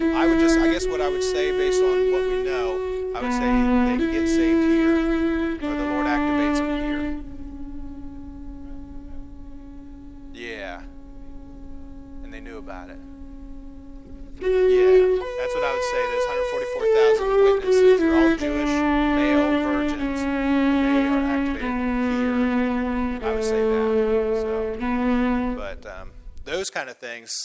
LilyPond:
\new Staff \with { instrumentName = "viola" } { \time 4/4 \tempo 4 = 75 e'4 fis'2. | b4 e'2 d'4~ | d'4 cis'2.~ | cis'1~ |
cis'2 fis'4 b'4~ | b'4 a'8 g'8 fis'8 e'8 d'4~ | d'4 cis'2 b4~ | b4 a2 b4 | }